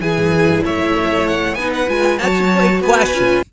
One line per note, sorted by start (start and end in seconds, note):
0.00 0.62 E3
0.00 1.58 E4
0.00 0.64 G#4
0.00 0.63 G#5
0.64 1.55 A3
0.64 1.58 C#5
0.64 1.27 E5
1.27 1.54 F#5
1.54 1.86 B3
1.54 1.88 D#4
1.54 2.20 B4
1.54 1.70 G#5
1.73 1.89 F#5
1.88 2.19 G#3
1.88 2.19 F4
1.88 2.18 G#5
2.18 2.80 F#3
2.18 3.14 F#4
2.18 2.82 C#5
2.18 2.80 A5
2.80 3.11 B3
2.80 3.43 B4
2.80 3.43 G#5
3.13 3.43 C#4
3.13 3.43 F4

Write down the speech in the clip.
in the world that we're living in now? That's a great question.